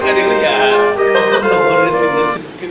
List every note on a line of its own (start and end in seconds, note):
0.00 0.25 C4
0.00 0.69 D#4
0.00 0.46 G4
0.00 0.71 C5
0.27 0.48 A#3
0.48 0.94 G#3
0.48 0.95 G#4
0.69 0.93 F4
0.69 0.97 D5
0.94 1.42 G3
0.94 1.43 G4
0.94 1.42 A#4
0.94 1.41 D#5
1.41 1.90 A3
1.41 2.37 F4
1.41 1.88 C5
1.41 1.89 F5
1.88 2.37 A#3
1.88 2.36 A#4
1.88 2.37 D5